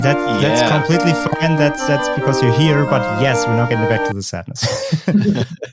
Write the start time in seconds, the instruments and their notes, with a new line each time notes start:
0.00 bassoon D4, saxophone F4, violin A#4, clarinet F5
0.43 saxophone D#4, bassoon D#4, clarinet G5
0.89 saxophone A#3, bassoon D4, clarinet F5
1.30 bassoon D#4, saxophone D#4, clarinet G5
1.54 bassoon D4
1.76 bassoon C4, saxophone D4, violin D5
1.95 bassoon B3
2.18 bassoon C4, saxophone D#4, violin G4
2.41 bassoon A#3
2.62 bassoon G#3, violin C5
2.84 bassoon G3, clarinet F5
3.06 bassoon F3
3.27 bassoon A#3, saxophone D4, violin A#4
3.67 bassoon D#3, saxophone D#4, clarinet G5
3.93 saxophone D4